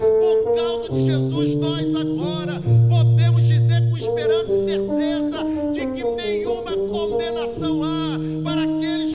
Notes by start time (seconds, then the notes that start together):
0.00 A3
0.44 A#3
0.90 C3
1.33 D3
1.76 D#3
2.19 F3
2.65 A#2
4.01 A#3
4.21 A3
4.47 G3
4.87 D4
5.35 D#4
5.56 D4
5.78 C4
6.00 A#3
6.21 G#3
6.45 A#3
6.68 G3
6.88 G#3
7.11 A#3
7.57 D#3
8.45 D#4